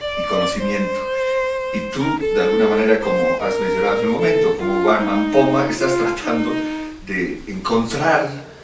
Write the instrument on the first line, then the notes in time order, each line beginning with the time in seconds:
violin
0.00 D5
0.58 C5
1.99 A#4
2.21 A4
3.01 C5
3.39 A#4
4.18 A4
4.60 F4
4.98 D#4
5.78 F4
6.21 D#4